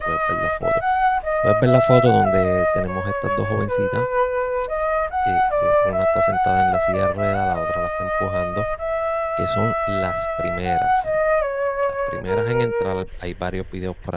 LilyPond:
\new Staff \with { instrumentName = "flute" } { \time 4/4 \tempo 4 = 147 dis''4. e''8 fis''4 dis''4 | e''4 fis''8 e''8 dis''4 cis''4~ | cis''4 b'2~ b'8 dis''8~ | dis''8 fis''4 d''4 e''4 fis''8~ |
fis''8 e''8 d''8 e''8 fis''8 dis''4.~ | dis''4. e''2~ e''8~ | e''2 fis''4 dis''4 | cis''2 ais'2 | }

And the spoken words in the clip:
puedes ver la foto. Puedes ver la foto donde tenemos estas dos jovencitas. Eh, una está sentada en la silla de rueda, la otra la está empujando, que son las primeras. Las primeras en entrar, hay varios videos por